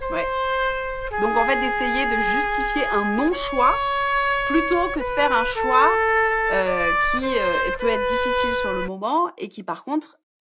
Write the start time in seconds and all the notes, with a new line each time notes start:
0.00 C5
1.11 G#4
3.31 C#5
4.98 B4
5.55 A4
6.65 D5
7.21 C5
7.79 B4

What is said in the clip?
Ouais. Donc en fait, d'essayer de justifier un non-choix plutôt que de faire un choix euh, qui euh, peut être difficile sur le moment et qui par contre